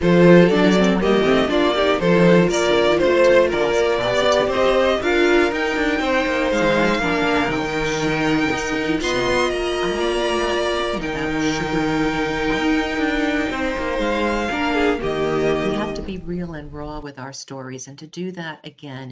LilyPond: <<
  \new Staff \with { instrumentName = "violin" } { \time 4/4 \tempo 4 = 120 c''4 d''4 dis''4 d''4 | c''4 d''4 c''4 d''4~ | d''4 dis''4 f''4 g''4~ | g''4 f''2 g''4~ |
g''2 c'''4 ais''4~ | ais''2 g''2~ | g''1 | f''2 dis''2 | }
  \new Staff \with { instrumentName = "violin" } { \time 4/4 a'2 g'4 f'8 g'8 | a'4 ais'4 c''4 ais'4 | d''4 c''4 ais'2 | c''2 ais'2~ |
ais'2 dis''2 | d''2 ais'2~ | ais'2. c''4~ | c''4 ais'8 gis'8 g'2 | }
  \new Staff \with { instrumentName = "viola" } { \time 4/4 f'4 d'8 c'8 ais8 c'8 d'8 dis'8 | f'1 | g'2 f'4 dis'4~ | dis'2 d'4 dis'4~ |
dis'2 f'2~ | f'2 dis'2~ | dis'1~ | dis'4 d'4 ais2 | }
  \new Staff \with { instrumentName = "cello" } { \time 4/4 f4 fis4 g8 a8 ais4 | f4 ais4 a4 ais4 | b4 c'4 d'4 dis'8 d'8 | c'8 ais8 gis4 ais4 dis4~ |
dis4 dis'4 b4 ais4~ | ais2 dis2~ | dis4 dis'4 d'4 c'8 ais8 | gis4 ais4 dis2 | }
>>